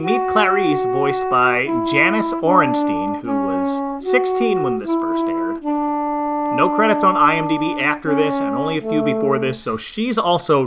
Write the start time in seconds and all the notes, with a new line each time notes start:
0.00 F#4
1.62 E4
2.41 D4
3.21 C#4
4.01 F#4
4.81 E4
5.59 D4
8.01 C#4
8.77 A3